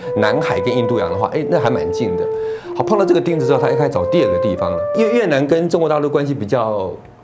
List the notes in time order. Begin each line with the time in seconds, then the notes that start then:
0.00 B4
1.31 A4
2.64 F4
3.27 A#4
3.91 C5
4.55 D5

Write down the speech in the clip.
南海跟印度洋的话，哎，那还蛮近的。好，碰到这个钉子之后，他又开始找第二个地方了，因为越南跟中国大陆关系比较。